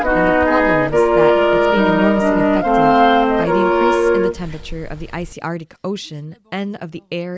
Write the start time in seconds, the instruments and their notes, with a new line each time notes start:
0.00 bassoon B3, clarinet D#4, oboe F#4, flute D#5
0.45 oboe G#4
0.91 bassoon A#3, clarinet F4, oboe A#4, flute D5
1.34 bassoon G#3
1.72 bassoon G3, clarinet D#4, flute D#5
2.20 clarinet D4
2.61 bassoon A3, clarinet C4, oboe C5, flute F5
3.27 flute D#5
3.44 bassoon A#3, clarinet F4, oboe A#4, flute C#5